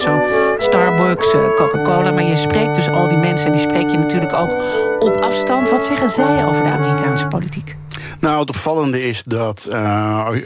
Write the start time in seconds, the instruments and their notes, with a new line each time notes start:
0.00 tuba B3, trombone D4, horn F#4, trumpet D5
0.29 tuba A3, trombone C#4
0.58 tuba G#3, trombone B3, horn B4, trumpet E5
1.16 tuba A3, trombone E4, horn A4, trumpet C#5
1.73 tuba D3, trombone D4, trumpet F#5
3.45 tuba D4
4.14 tuba C#4
4.44 tuba B3, horn B4
4.71 tuba A3
5.02 tuba G3, trumpet E5
5.56 tuba A3, trombone C#4, horn A4
6.16 tuba D3, trombone D4, trumpet F#5
6.77 trombone C#4